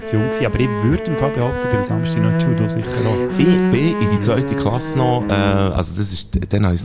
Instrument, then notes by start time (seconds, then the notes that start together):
cello
0.00 A3
0.45 G#3
0.94 A3
1.41 B3
1.88 E3
2.83 B2
3.29 F#3
3.75 G#3
4.23 C#3
4.72 D#3
5.19 G#2